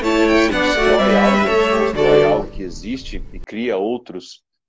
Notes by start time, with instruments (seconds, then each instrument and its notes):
0.00 cello A3, viola E4, violin C#5 A5
0.28 violin G5
0.50 cello B3, viola D4, violin D5 F#5
0.75 cello A3, viola F#4
0.98 cello G3, viola B4, violin E5
1.24 violin C#5
1.37 violin B4
1.45 cello A3, viola A4, violin C#5
1.70 viola G4
1.93 cello D3, viola F#4, violin A4 D5